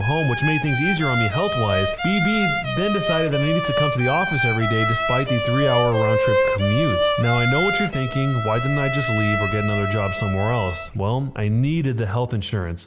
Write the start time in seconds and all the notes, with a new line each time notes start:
0.00 G#5
0.65 G5
0.99 F5
1.30 D#5
1.98 F5
2.63 D#5
3.32 D5
3.98 G5
4.59 E5
5.26 D5
5.92 C5
6.58 D5
7.23 F5
7.92 E5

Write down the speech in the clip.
home, which made things easier on me health wise. BB then decided that I needed to come to the office every day despite the three hour round trip commute. Now I know what you're thinking. Why didn't I just leave or get another job somewhere else? Well, I needed the health insurance.